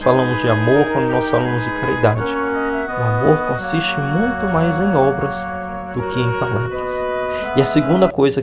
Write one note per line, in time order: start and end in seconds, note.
0.00 0.69 G#3
0.00 2.15 D#4
0.00 1.07 G#4
0.00 0.74 B4
0.73 1.45 D#3
0.73 1.46 A#4
1.07 1.43 G4
1.43 2.17 G#3
1.43 2.16 G#4
1.43 2.14 B4
2.14 2.88 A#3
2.14 2.85 C#4
2.14 5.96 F#4
2.14 2.50 C#5
2.53 2.71 D#5
2.71 2.87 E5
2.85 3.57 B3
2.85 3.58 B3
2.85 3.60 D#5
3.58 6.65 F#3
3.58 5.95 A#3
3.58 6.68 C#5
5.97 7.41 F#4
5.97 6.69 A#4
6.69 7.39 B3
6.69 8.11 B4
6.69 7.43 D#5
7.39 8.11 G#3
7.39 7.77 B3
7.39 8.11 E5
7.77 8.11 C#4